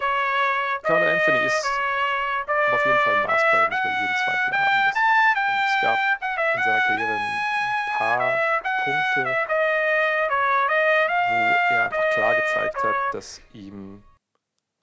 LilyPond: \new Staff \with { instrumentName = "trumpet" } { \time 4/4 \tempo 4 = 146 cis''2 dis''2 | cis''2 d''2 | e''4 fis''2 g''4 | a''4 g''2 fis''8 e''8 |
fis''4 gis''2. | e''4 fis''4. e''8 dis''4~ | dis''4 cis''4 dis''4 f''4~ | f''4 dis''2 cis''4 | }